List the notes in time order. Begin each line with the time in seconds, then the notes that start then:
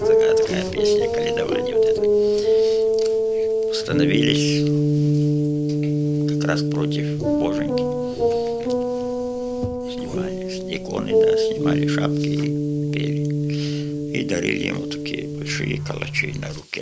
0.00 A3
0.49 F#3
0.76 G#3
1.00 A#3
1.51 B3
1.71 A3
1.96 G#3
2.43 A3
3.90 D3
7.22 D4
7.68 B3
8.18 A#3
8.64 B3
10.12 F#3
11.09 A3
11.57 D3